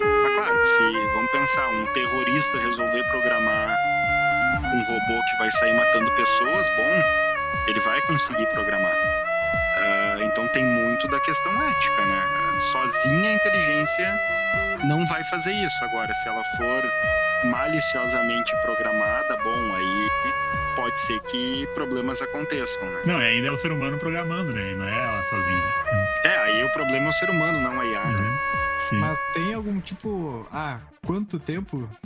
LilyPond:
\new Staff \with { instrumentName = "trumpet" } { \time 4/4 \tempo 4 = 65 gis'8 ais'8 c''4 cis''4 dis''4 | f''4 fis''4 dis''8 cis''8 dis''4 | cis''4 dis''4 e''4 dis''4 | cis''2 dis''4 e''4 |
fis''2 dis''4 e''4 | dis''4 cis''2 b'4~ | b'2. cis''4 | dis''4 e''4 cis''2 | }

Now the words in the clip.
Mas claro que se, vamos pensar, um terrorista resolver programar um robô que vai sair matando pessoas, bom, ele vai conseguir programar. Uh, então tem muito da questão ética, né? Sozinha a inteligência não vai fazer isso. Agora, se ela for maliciosamente programada, bom, aí pode ser que problemas aconteçam, né? Não, ainda é o ser humano programando, né? Não é ela sozinha, né? É, aí o problema é o ser humano, não a IA, né? uhum. né? Sim. Mas tem algum tipo. Ah, quanto tempo